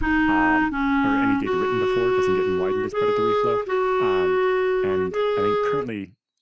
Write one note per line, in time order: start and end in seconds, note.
0.01 0.71 D#4
0.71 1.43 C#4
1.43 2.89 F#4
2.91 3.64 G#4
3.66 5.11 F#4
5.11 5.84 G#4